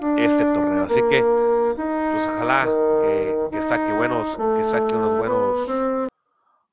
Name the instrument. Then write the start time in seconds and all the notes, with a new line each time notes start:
bassoon
0.00 D4
0.88 A#3
1.76 D#4
2.61 D#3
3.51 D#4
4.38 A3
5.24 B3
5.66 C4